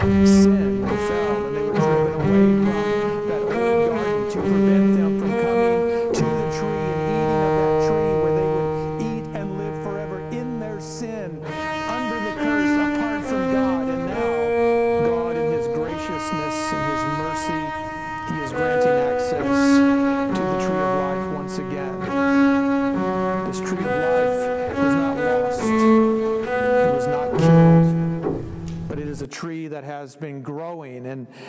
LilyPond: \new Staff \with { instrumentName = "double bass" } { \time 4/4 \tempo 4 = 68 g4 gis4 dis8 g8 gis4 | ais8 gis8 g4 ais4 dis4~ | dis1~ | dis4 dis'4 d'4 c'4 |
ais2 dis'2~ | dis'4 b4 cis'4 fis4~ | fis4 cis'4 fis4 b4 | cis'8 b8 a4 b4 e4 | }